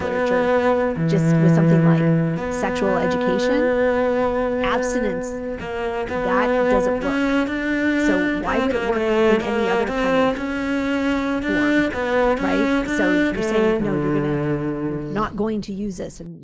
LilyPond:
\new Staff \with { instrumentName = "cello" } { \time 4/4 \tempo 4 = 126 b2 e2~ | e4 b2.~ | b2.~ b8. ais16~ | ais8. b2 cis'4 d'16~ |
d'4.~ d'16 c'8 ais8 a4 ais16~ | ais8. c'4 cis'2~ cis'16 | d'4 b4 cis'4 d'4 | a4 d2. | }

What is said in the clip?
literature just with something like sexual education, abstinence that doesn't work. So why would it work in any other kind of form? Right? So you're saying no, you're going to you're not going to use this and